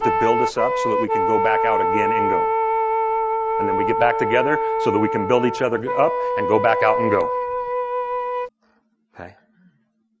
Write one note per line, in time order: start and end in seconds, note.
0.00 0.51 A4
0.56 1.06 B4
1.06 5.84 A4
5.85 8.49 B4